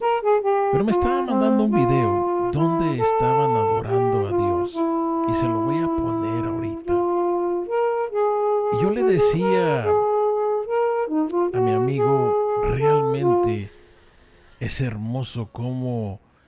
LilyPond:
\new Staff \with { instrumentName = "saxophone" } { \time 4/4 \tempo 4 = 141 ais'8 gis'8 g'4 f'4 c'4 | f'2 e'4 a'4~ | a'4 g'4 f'4 e'4~ | e'1 |
f'2 ais'4 gis'4~ | gis'4 fis'8 gis'8 ais'4 gis'4~ | gis'4 ais'4 dis'8 f'8 fis'4 | gis'2 a'4 f'4 | }